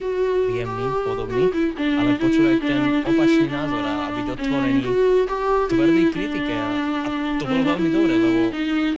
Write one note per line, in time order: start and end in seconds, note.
0.00 0.65 F#4
0.65 1.30 G4
1.30 1.51 F#4
1.52 1.74 E4
1.77 2.19 D4
2.19 2.60 E4
2.60 3.04 D4
3.06 3.47 E4
3.47 4.35 D4
4.38 4.81 C#4
4.83 5.27 F#4
5.28 5.69 G4
5.69 6.13 E4
6.15 7.44 D4
7.44 7.64 C4
7.64 7.75 D4
7.77 8.51 E4
8.51 8.95 D#4